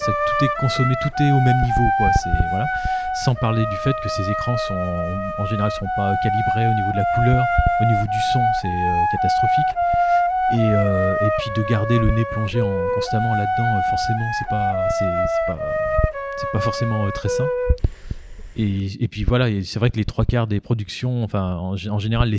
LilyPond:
\new Staff \with { instrumentName = "flute" } { \time 4/4 \tempo 4 = 108 d''4 e''4 fis''4 g''4 | fis''2 dis''2~ | dis''2~ dis''8 fis''4.~ | fis''8 f''2 fis''4 gis''8~ |
gis''8 fis''4 f''4 fis''8 e''8 dis''8~ | dis''8 cis''2 b'4 fis''8~ | fis''4. gis''8 fis''8 e''4. | dis''4 cis''2 b'4 | }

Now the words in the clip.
C'est que tout est consommé, tout est au même niveau, quoi. C'est voilà. Sans parler du fait que ces écrans sont en général sont pas calibrés au niveau de la couleur, au niveau du son, c'est euh, catastrophique. Et, euh, et, puis de garder le nez plongé en, constamment là-dedans, euh, forcément, c'est pas c'est pas c'est pas forcément très sain. Et, puis voilà, c'est vrai que les trois quarts des productions, enfin en, général les